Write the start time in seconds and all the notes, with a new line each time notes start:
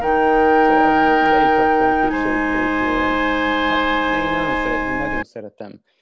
0.00 D#3 D#4 A#4 G5
2.09 G#3 C5 G#5